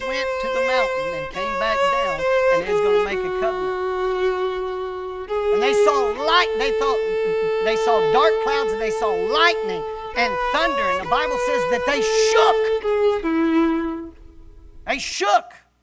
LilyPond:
\new Staff \with { instrumentName = "violin" } { \time 4/4 \tempo 4 = 136 c''2. cis''4~ | cis''4 c''4 gis'4 fis'4~ | fis'1 | gis'2 a'2~ |
a'1~ | a'2. b'4 | cis''4 b'2 a'4~ | a'4 gis'4 e'2 | }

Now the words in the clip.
went to the mountain and came back down and was going to make a covenant. And they saw light, they thought they saw dark clouds and they saw lightning and thunder. And the Bible says that they shook. They shook.